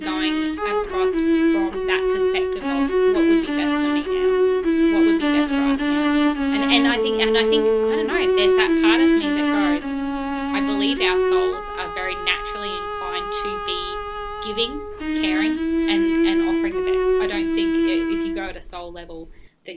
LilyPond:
\new Staff \with { instrumentName = "viola" } { \time 4/4 \tempo 4 = 104 dis'4 gis'8 fis'8 e'4 fis'4~ | fis'8 cis'8 fis'8 e'8 d'4 fis'4 | e'4 d'8 cis'8 d'4 cis'4 | a2 fis'4 e'4 |
d'4 cis'2 fis'4 | gis'1~ | gis'2 dis'4 e'4~ | e'4 fis'4 e'2 | }